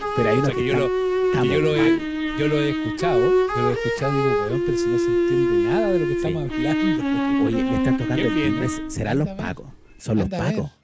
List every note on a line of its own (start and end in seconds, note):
0.00 0.50 G#4
0.52 1.75 F#4
1.75 1.97 E4
1.97 2.97 D#4
2.99 3.48 F#4
3.48 3.73 G#4
3.75 4.00 A#4
4.01 4.49 G#4
4.49 6.49 F4
6.49 6.99 D#4
6.99 7.49 C#4
7.52 7.99 C4
7.99 8.99 D#4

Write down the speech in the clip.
Pero hay O unos sea, que, yo, están- lo, que yo, lo he. Yo lo he escuchado, yo lo he escuchado y digo, weón, pero si no se entiende nada de lo que estamos hablando. Oye, me están tocando ¿Quién el timbre. ¿Serán los pacos? Son los pacos.